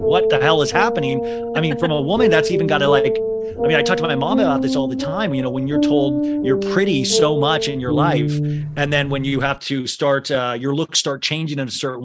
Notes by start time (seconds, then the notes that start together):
0.00 A3
0.71 A#3
2.16 A3
2.50 G3
2.84 A3
3.57 A#3
4.29 C4
4.98 C#4
5.72 D4
6.42 G3
7.09 A3
7.86 D3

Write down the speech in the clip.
what the hell is happening. I mean, from a woman, that's even got to like, I mean, I talk to my mom about this all the time. You know, when you're told you're pretty so much in your life, and then when you have to start uh, your looks start changing in a certain